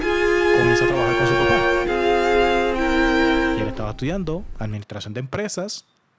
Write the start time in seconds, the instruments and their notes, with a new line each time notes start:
0.00 cello F4, viola F4, violin G#4 G#5
0.93 cello A#3, violin C#5 G5
1.86 cello C4, violin G#4 F5
2.74 viola E4, violin A#4 G5